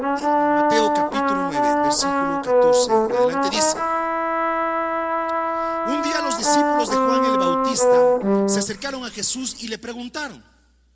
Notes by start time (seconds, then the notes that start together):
0.00 C#4
0.22 D4
1.12 C#4
1.53 D4
2.00 C#4
2.44 B3
2.87 A3
3.10 B3
3.31 C#4
3.53 D#4
3.76 E4
6.42 D4
6.89 C4
7.76 B3
8.21 G3